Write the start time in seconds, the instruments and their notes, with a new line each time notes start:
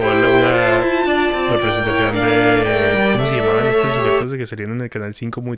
0.00 cello E4, viola G4, violin C5 G5
0.51 viola F4, cello F4, violin A5
0.79 cello E4
1.05 cello D4, violin D5
1.32 cello C4
1.59 cello A#3, violin G5
1.86 viola E4, violin C#5
2.12 viola D4, violin D5 F5
2.64 cello A3, viola A#4, violin G5
2.93 cello G3
3.18 cello A3, viola A4, violin E5
3.71 violin C#5
3.97 viola G4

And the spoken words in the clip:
O la- una representación de, ¿cómo se llamaban estos sujetos de que salían en el Canal 5 muy